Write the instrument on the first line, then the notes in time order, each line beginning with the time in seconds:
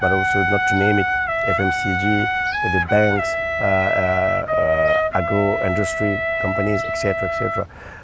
trumpet
0.00 F#5
1.27 E5
1.58 F#5
2.52 G#5
2.88 F#5
3.17 E5
4.47 D#5
5.12 E5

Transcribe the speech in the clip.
but also not to name it, FMCG, the banks, uh, uh, uh, agro industry companies, etc., etc.,